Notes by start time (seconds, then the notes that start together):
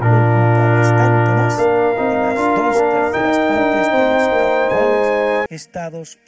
0.00 A#2 D4 F4 A#4
1.57 A#3 A#4 F5
1.96 C4 D#4
2.35 D4 F4
2.71 A#3 D4
3.11 D#4 G5
3.55 D4
3.91 C4 C5
4.31 A#3
4.69 G#3 G#5